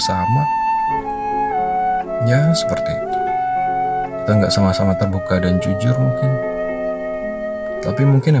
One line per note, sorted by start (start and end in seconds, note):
0.00 1.02 A5
1.04 1.51 G#5
1.51 2.02 F#5
2.06 3.05 E5
3.05 4.07 F#5
4.10 5.09 E5
5.09 8.13 D#5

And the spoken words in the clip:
sama. Ya seperti itu. Kita nggak sama-sama terbuka dan jujur mungkin. Tapi mungkin